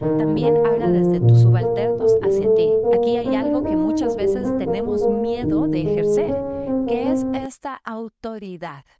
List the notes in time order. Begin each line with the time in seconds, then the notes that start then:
0.01 D#3
0.41 A#3
0.82 F3
1.21 A#2
1.60 A#3
1.99 A3
2.22 G3
2.42 A3
2.83 A#3
3.25 C4
3.42 D4
3.64 D#4
4.02 A#3
4.19 G3
4.43 C4
4.66 A#3
4.85 G#3
5.00 A#3
5.43 D#3
5.84 G#3
6.27 C#4
6.66 C4
6.87 A#3
7.03 C4